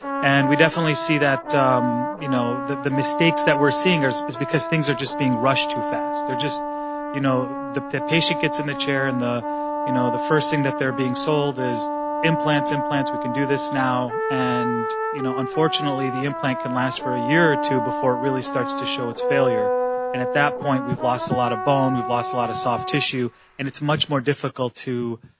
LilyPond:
\new Staff \with { instrumentName = "trombone" } { \time 4/4 \tempo 4 = 83 cis'8 d'8 e'4 d'4 cis'4 | d'2 e'4 d'4~ | d'2 cis'4 d'4 | cis'4 d'2 cis'4 |
d'2.~ d'8 a'8~ | a'4 g'8 fis'4 e'4 d'8~ | d'4. cis'4 b4.~ | b8 cis'8 dis'16 e'16 fis'2~ fis'8 | }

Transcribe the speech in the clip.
And we definitely see that, um, you know, the, the mistakes that we're seeing is, is because things are just being rushed too fast. They're just, you know, the, the patient gets in the chair and the, you know, the first thing that they're being sold is implants, implants. We can do this now. And, you know, unfortunately, the implant can last for a year or two before it really starts to show its failure. And at that point, we've lost a lot of bone, we've lost a lot of soft tissue, and it's much more difficult to